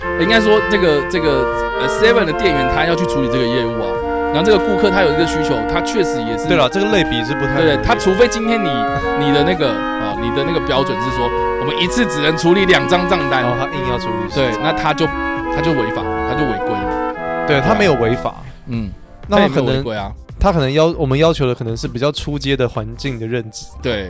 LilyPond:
<<
  \new Staff \with { instrumentName = "flute" } { \time 4/4 \tempo 4 = 105 c''2 d''4 dis''4 | f''4 d''2 f''4~ | f''2.~ f''8. g''16~ | g''8. gis''2 f''4 fis''16~ |
fis''8. gis''2 ais''4~ ais''16~ | ais''8. gis''2.~ gis''16 | ais''4 gis''8 fis''8 gis''2 | fis''2 e''2 | }
  \new Staff \with { instrumentName = "oboe" } { \time 4/4 a'2 ais'2 | c''4 ais'2.~ | ais'1~ | ais'8. gis'4 c''4 cis''4~ cis''16~ |
cis''8. dis''4 cis''2~ cis''16~ | cis''8. dis''4 cis''2~ cis''16~ | cis''4 c''4 cis''4 gis'4 | cis''4 b'8 a'8 gis'2 | }
  \new Staff \with { instrumentName = "clarinet" } { \time 4/4 f'2. g'4 | f'2. d'4~ | d'2.~ d'8. dis'16~ | dis'4.~ dis'16 gis'2 cis'16~ |
cis'8. dis'4 f'4 fis'4~ fis'16~ | fis'4.~ fis'16 f'2~ f'16 | fis'8 f'8 dis'4 cis'8 e'4.~ | e'4 dis'4 b2 | }
  \new Staff \with { instrumentName = "bassoon" } { \time 4/4 f2 ais4 a8 g8 | a4 ais2.~ | ais2.~ ais8. dis'16~ | dis'8. c'4 gis4 cis'4 ais16~ |
ais8. c'4 cis'4 fis8 gis8 ais16~ | ais8. b4 cis'2~ cis'16 | fis4 gis4 cis'4 b4 | a4 b4 e2 | }
>>